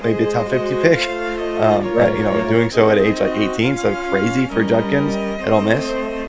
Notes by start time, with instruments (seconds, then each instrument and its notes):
0.00 cello G#3, viola G#4, violin C5 D#5
0.47 viola F#4
0.91 cello A3, viola F4, violin F5
1.37 violin D#5
1.81 cello A#3, violin A#4 C#5
2.70 cello C4, viola D#4, violin G#4 D#5
3.18 violin F#4
3.61 cello C#4, viola C#4, violin F4 F5
4.48 cello G3, violin A#4 D#5
5.37 cello A3, viola C4, violin C5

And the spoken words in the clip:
maybe a top 50 pick. Um, at, you know, yeah. doing so at age like 18, so crazy for Judkins at Ole Miss.